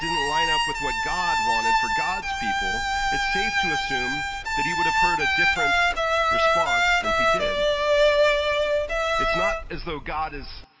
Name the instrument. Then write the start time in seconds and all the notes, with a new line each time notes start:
violin
0.00 A#5
0.74 A5
2.22 G5
4.44 A5
5.19 G5
5.56 F5
5.96 E5
6.66 F5
7.03 E5
7.39 D5
8.89 E5